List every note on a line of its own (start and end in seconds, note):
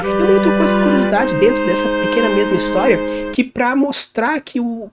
0.00 1.13 G3
0.00 0.56 G4
0.00 1.14 B4
0.00 1.15 D5
0.56 1.12 F4
1.14 3.35 G#3
1.14 3.35 D#4
1.14 3.35 C5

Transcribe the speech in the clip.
E uma outra coisa, curiosidade dentro dessa pequena mesma história, que para mostrar que o